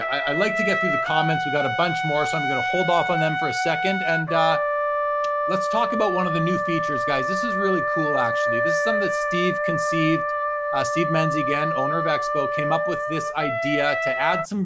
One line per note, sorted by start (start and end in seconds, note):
0.00 1.05 E5
1.05 4.27 F#5
4.27 13.38 D5
13.38 14.45 E5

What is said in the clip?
I, I like to get through the comments. We got a bunch more, so I'm going to hold off on them for a second. And uh, let's talk about one of the new features, guys. This is really cool, actually. This is something that Steve conceived. Uh, Steve Menzie, again, owner of Expo, came up with this idea to add some